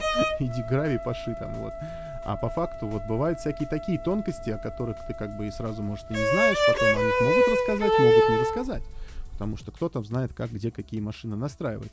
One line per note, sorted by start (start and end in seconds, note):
0.00 0.39 D#5
0.39 6.14 E5
6.14 6.54 C#5
6.54 6.75 D5
6.76 6.96 C#5
6.96 7.78 B4
7.80 8.62 A4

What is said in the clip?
иди гравий паши там, вот. А по факту вот бывают всякие такие тонкости, о которых ты как бы и сразу, может, и не знаешь, потом о них могут рассказать, могут не рассказать. Потому что кто там знает, как, где, какие машины настраивать.